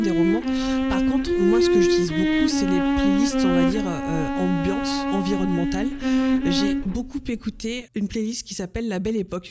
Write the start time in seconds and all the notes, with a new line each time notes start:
0.00 E4
0.42 C4
1.26 F4
2.09 D#4
2.50 C#4
3.30 C4
3.73 C#4
6.01 C4
6.41 C#4